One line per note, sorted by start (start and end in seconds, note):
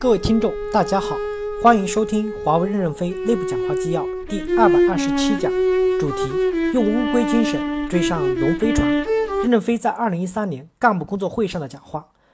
0.01 3.09 G#4
3.09 4.24 F#4
4.27 4.47 D#4
4.47 4.93 F4
4.93 5.39 C#4
5.39 6.07 F#4
6.08 6.30 G4
6.30 6.52 F#4
6.52 6.75 E4
6.76 7.91 D4
7.91 8.14 E4
8.15 8.36 F#4
8.36 8.59 E4
8.61 9.05 D4
9.05 9.27 A4
9.27 9.47 G4